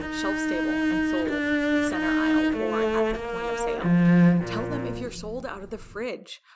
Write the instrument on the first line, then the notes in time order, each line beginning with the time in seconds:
cello
0.00 D#4
1.28 D4
1.91 D#4
2.53 A3
3.15 A#3
3.83 F3
4.40 A#2